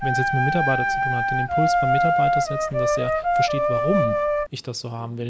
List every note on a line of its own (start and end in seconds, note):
0.00 1.48 G5
1.48 2.45 F5
2.45 2.70 D#5
2.73 2.96 D5
2.96 3.21 D#5
3.23 3.47 F5
3.47 4.46 D5